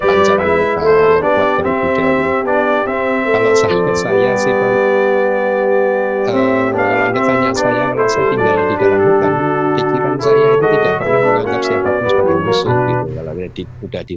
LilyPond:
<<
  \new Staff \with { instrumentName = "trumpet" } { \time 4/4 \tempo 4 = 147 d''4 e''4 c''4 d''4 | e''2 d''4 e''4~ | e''4 d''2.~ | d''2.~ d''8 e''8~ |
e''8 f''4 e''4 d''4 c''8~ | c''8 d''8 c''8 b'8 a'2~ | a'4 cis''4 dis''4 e''4 | fis''8 e''8 d''4 cis''4 b'4 | }
  \new Staff \with { instrumentName = "horn" } { \time 4/4 b'2 a'4 g'4~ | g'1 | a'2 g'2~ | g'1~ |
g'2.~ g'8 a'8~ | a'4. g'4. fis'4~ | fis'4 a'2 b'4 | fis'4. g'4 fis'4. | }
  \new Staff \with { instrumentName = "trombone" } { \time 4/4 g'4 e'2 d'4 | c'2 d'4 c'4~ | c'2 b2~ | b2.~ b8 c'8~ |
c'8 d'4 c'4 d'4 e'8~ | e'8 d'2.~ d'8~ | d'4 e'4 fis'4 e'8 d'8 | cis'4. b4 ais8 d'4 | }
  \new Staff \with { instrumentName = "tuba" } { \time 4/4 g4 gis4 a4 b4 | c'2 b4 c'4 | a4 f4 g2~ | g2.~ g8 c'8~ |
c'8 b4 c'4 b4 a8 | g8 fis4 g4 d4.~ | d4 a4 gis8 fis8 gis4 | ais4 b8 g8 e8 fis8 b,4 | }
>>